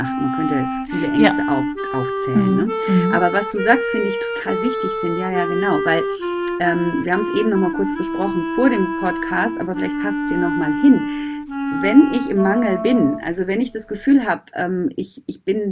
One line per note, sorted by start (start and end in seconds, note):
0.00 0.87 C4
0.87 1.74 D4
1.74 2.63 G4
2.66 3.54 A4
3.55 4.43 A#4
4.44 5.31 A4
5.31 6.18 G4
6.18 6.61 F4
6.61 7.05 E4
7.09 7.51 F4
7.51 7.73 E4
7.73 7.95 D4
7.95 9.71 E4
9.71 11.47 D4
11.47 12.34 C#4
12.34 13.22 A3